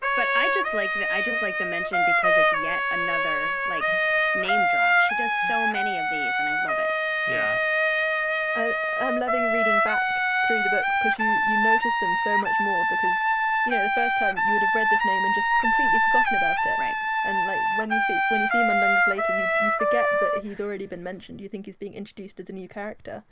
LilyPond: \new Staff \with { instrumentName = "trumpet" } { \time 4/4 \tempo 4 = 94 cis''4 dis''2 f''8 dis''8 | cis''2 dis''4 f''4 | gis''4 fis''4. dis''4.~ | dis''2~ dis''8 e''4 fis''8~ |
fis''4 g''8 a''4 ais''4 a''8~ | a''4. g''4 a''4 ais''8~ | ais''8 a''4 g''8 a''2 | g''4 f''4 e''4 d''4 | }